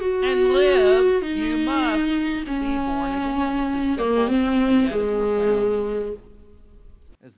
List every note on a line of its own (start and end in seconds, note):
0.00 1.21 F#4
1.21 2.44 D#4
2.47 3.98 C#4
3.98 4.27 A#3
4.27 4.89 C4
4.90 6.13 G#3